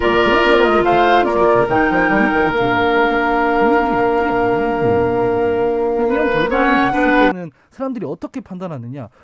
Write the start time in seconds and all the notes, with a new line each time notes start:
0.00 A#2 F4 A#4 D5
0.44 A#3
0.62 D#5
0.83 A3 C5 F5
1.24 A#3 A#4 D5
1.68 D#3 D#4 G5
1.90 F3
2.09 G3
2.32 D#3
2.51 A#3 D4 F5
6.09 B4
6.50 C#4 C#5 F#5
6.91 B3 D4 B4